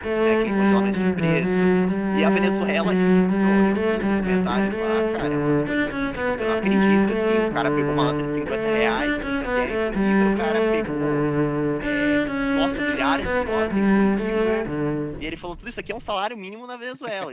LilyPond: \new Staff \with { instrumentName = "cello" } { \time 4/4 \tempo 4 = 127 a4 g4 fis8 e8 fis4 | g2 fis4 g4 | a8 g8 fis8 g8 a4 d4 | d'8 cis'8 b8 a8 g4 a4 |
d2 a4 d'8 cis'8 | b8 a8 g4 a4 d4~ | d4 d'4 cis'4 d'8 cis'8 | b8 a8 g4 a4 d4 | }